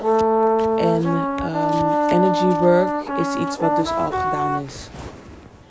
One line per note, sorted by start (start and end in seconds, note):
0.00 1.02 A3
1.02 1.52 C#4
1.52 3.05 D4
3.07 3.59 C#4
3.60 3.84 D4
3.84 4.10 E4
4.11 4.63 F#4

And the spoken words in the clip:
En um, energy work is iets wat dus al gedaan is.